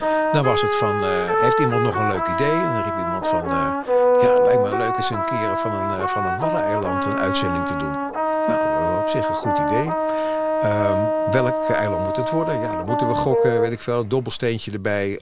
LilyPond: \new Staff \with { instrumentName = "trombone" } { \time 4/4 \tempo 4 = 140 dis'4 gis'2 a'4 | gis'8 fis'8 e'2~ e'8 dis'8 | cis'4 b2 fis'4 | e'2 fis'4 dis'4 |
cis'2. dis'4~ | dis'2 d'4 dis'4~ | dis'1~ | dis'2 d'4 ais4 | }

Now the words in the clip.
dan was het van, eh, heeft iemand nog een leuk idee? En dan riep iemand van, eh, ja, lijkt me leuk eens een keer van een, eh, van een waddeneiland een uitzending te doen. Nou, op zich een goed idee. Ehm, welk eiland moet het worden? Ja, dan moeten we gokken, weet ik veel, een dobbelsteentje erbij.